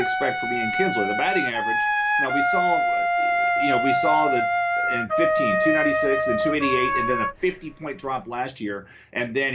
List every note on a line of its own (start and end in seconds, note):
0.00 1.50 F#5
1.53 2.28 G#5
2.28 5.09 F5
5.09 6.59 D#5
6.59 7.34 C#5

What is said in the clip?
expect from Ian Kinsler. The batting average. Now we saw, you know, we saw the in 15, 296, then 288, and then a 50 point drop last year, and then